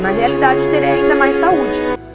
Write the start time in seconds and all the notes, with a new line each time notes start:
0.00 C#3 F4 G#4 C#5
1.01 C#4
1.50 B3 D#4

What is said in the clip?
Na realidade, terei ainda mais saúde.